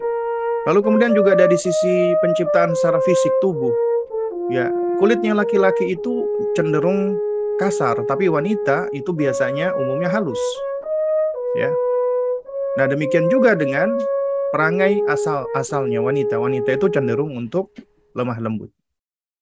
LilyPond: \new Staff \with { instrumentName = "horn" } { \time 4/4 \tempo 4 = 111 ais'4. c''8 d''4 dis''4~ | dis''8 d''8 c''4. ais'4 a'8 | f'2 ais'4 gis'4~ | gis'1~ |
gis'4 cis''2 b'8 cis''8 | dis''4 b'2 cis''4 | c''4 cis''2 gis'4~ | gis'8 ais'8 gis'2. | }